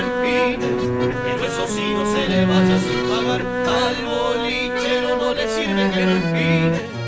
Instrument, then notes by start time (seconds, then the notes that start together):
cello
0.00 B3
0.55 B2
1.12 B3
1.39 A#3
1.68 G#3
2.26 F#3
2.81 B2
3.41 B3
3.95 A#3
4.51 B3
5.37 A3
5.65 G3
5.92 F#3
6.20 E3